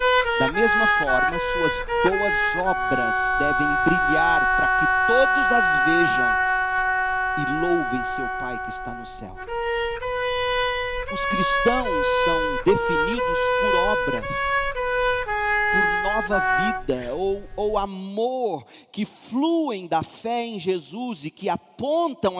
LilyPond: \new Staff \with { instrumentName = "oboe" } { \time 4/4 \tempo 4 = 114 b'8 ais'8 gis'4 fis'8 b'4 ais'8 | gis'4 fis'2.~ | fis'1~ | fis'1~ |
fis'2 ais'4 b'4~ | b'4 cis''4. b'4. | ais'4 b'2 cis''4 | b'4 gis'2 fis'4 | }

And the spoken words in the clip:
da mesma forma, suas boas obras devem brilhar para que todos as vejam e louvem seu Pai que está no céu. Os cristãos são definidos por obras, por nova vida ou, ou amor que fluem da fé em Jesus e que apontam